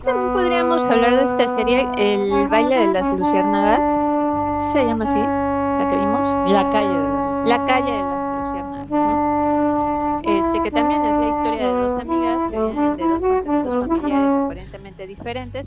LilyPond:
\new Staff \with { instrumentName = "saxophone" } { \time 4/4 \tempo 4 = 132 b1~ | b4 cis'8 d'8 e'8 cis'8 d'4~ | d'2. cis'4~ | cis'1~ |
cis'2.~ cis'8 d'8~ | d'2~ d'8 e'4 d'8~ | d'4. b4 e'4 a8 | d'8 e'8 fis'8 d'8 b8 e'16 d'16 cis'4 | }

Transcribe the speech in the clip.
también podríamos hablar de esta serie, El baile de las luciérnagas. ¿Se llama así? La que vimos. La calle de las luciérnagas. La calle de las luciérnagas, ¿no? Este, que también es la historia de dos amigas que vienen de dos contextos familiares aparentemente diferentes,